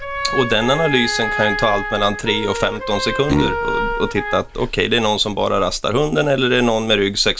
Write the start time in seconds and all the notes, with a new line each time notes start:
0.00 C#5
0.58 G#4
2.24 A#4
2.79 C5
3.33 A#4
4.14 G#4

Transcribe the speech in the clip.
Och den analysen kan ju ta allt mellan 3 och 15 sekunder och, och titta att okej, det är någon som bara rastar hunden eller det är någon med ryggsäck